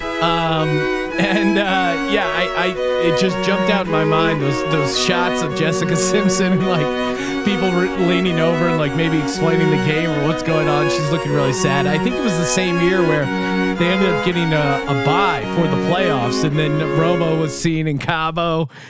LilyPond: <<
  \new Staff \with { instrumentName = "violin" } { \time 4/4 \tempo 4 = 109 e''4 fis''4 gis''4 fis''4 | e''4 dis''4 cis''4 b'4 | cis''4 dis''4 cis''2 | dis''4 fis''4. e''8 dis''8 e''8 |
fis''2. gis''4 | ais''2 gis''2 | fis''4 f''4 fis''4 f''4 | dis''2 cis''2 | }
  \new Staff \with { instrumentName = "violin" } { \time 4/4 b'2. cis''4~ | cis''4 b'4 ais'4 gis'4 | fis'1~ | fis'1~ |
fis'4 ais'4 dis''4 cis''4~ | cis''8 b'8 cis''8 ais'8 dis''4 cis''8 b'8 | ais'4 b'4 ais'4 gis'4 | ais'4 gis'8 fis'8 f'2 | }
  \new Staff \with { instrumentName = "viola" } { \time 4/4 gis'4 fis'4 e'4 cis'4 | fis'2. dis'8 e'8 | dis'8 cis'8 b4 ais2 | b4 cis'8 b8 cis'4 b4 |
cis'4 fis'4 dis'4 f'4 | fis'2. f'4 | cis'4 gis'4 cis'2~ | cis'4 c'4 gis2 | }
  \new Staff \with { instrumentName = "cello" } { \time 4/4 e'4 dis'4 e'4 ais4~ | ais4 b4 fis4 gis4 | ais4 b4 fis2 | b4 ais2 b4 |
ais4 fis4 b2 | ais8 gis8 fis4 b4 cis'4 | fis4 gis4 ais8 c'8 cis'4 | fis4 gis4 cis2 | }
>>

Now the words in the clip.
Um, and uh, yeah, I, I it just jumped out in my mind those those shots of Jessica Simpson and like people re- leaning over and like maybe explaining the game or what's going on. She's looking really sad. I think it was the same year where they ended up getting a, a buy for the playoffs, and then Romo was seen in Cabo,